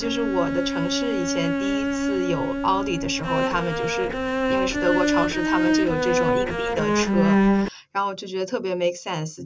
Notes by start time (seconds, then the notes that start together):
0.00 C#4
3.24 C4
3.51 A#3
4.13 C4
4.72 D4
5.32 D#4
5.87 B3
6.49 A#3
6.77 G#3
7.06 G3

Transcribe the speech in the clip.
就是我的城市以前第一次有奥迪的时候，他们就是因为是德国超市，他们就有这种硬币的车，然后我就觉得特别 make sense。